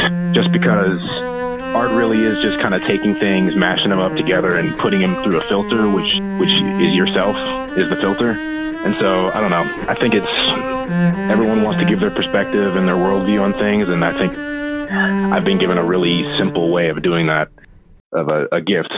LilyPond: \new Staff \with { instrumentName = "cello" } { \time 4/4 \tempo 4 = 113 f2 b4 c'4 | d'4 dis'2 dis4~ | dis8 dis'8 d'8 c'8 ais8 gis4 g8~ | g4. c'4 d'4 dis'8~ |
dis'8 e'4 f'4 ais4 c'8~ | c'8 f8 g8 a8 f8 c'4.~ | c'2 cis'4 d'4 | g4 a4 d2 | }